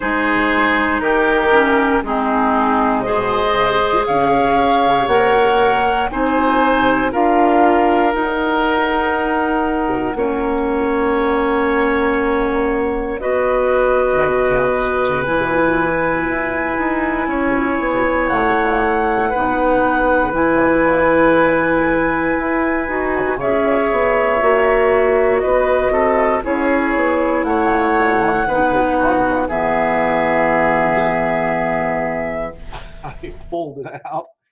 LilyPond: <<
  \new Staff \with { instrumentName = "flute" } { \time 4/4 \tempo 4 = 59 c''4 ais'4 gis'4 dis''4 | f''4 fis''4 gis''4 f''4 | fis''1~ | fis''4 dis''2 gis''4~ |
gis''2 fis''2 | gis''2. e''4~ | e''4 dis''4 cis''4 fis''4~ | fis''4 e''2. | }
  \new Staff \with { instrumentName = "oboe" } { \time 4/4 gis'4 g'4 dis'4 c''4 | cis''2 c''4 ais'4~ | ais'2 cis''2~ | cis''4 b'2.~ |
b'4 cis''2 b'4~ | b'2. cis''4~ | cis''4 b'8 a'8 gis'4 cis''4 | b'8 fis'8 gis'2. | }
  \new Staff \with { instrumentName = "clarinet" } { \time 4/4 dis'4. cis'8 c'4 gis'4~ | gis'4 ais'4 dis'4 f'4 | dis'2 cis'2~ | cis'4 fis'2 e'4~ |
e'2. dis'4 | e'2~ e'8 fis'8 gis'4 | fis'2 e'2 | dis'4 b2. | }
  \new Staff \with { instrumentName = "bassoon" } { \time 4/4 gis4 dis4 gis2 | cis'4 ais4 c'4 d'4 | dis'2 ais2~ | ais4 b4 b,4 e4 |
e'8 dis'8 cis'8 b8 a4 b4 | e2 e'8 dis'8 cis'8 b8 | ais4 b8 c'8 cis'8 b8 a4 | b4 e2. | }
>>